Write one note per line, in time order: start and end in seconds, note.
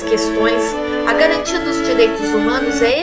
0.00 0.71 A3
0.00 0.70 E4
0.00 1.09 A4
0.00 0.72 C#5
0.70 1.45 B3
0.70 1.43 D4
0.70 1.45 D5
1.09 1.45 G#4
1.45 2.19 C#4
1.45 2.18 E4
1.45 2.92 A4
1.45 2.18 E5
2.18 2.54 D4
2.18 2.92 D4
2.18 2.92 F#5
2.54 2.91 C#4